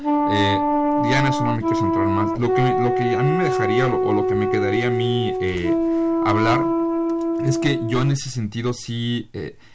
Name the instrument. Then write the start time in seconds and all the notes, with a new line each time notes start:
saxophone
0.00 D4
1.58 E4
2.40 F#4
5.56 E4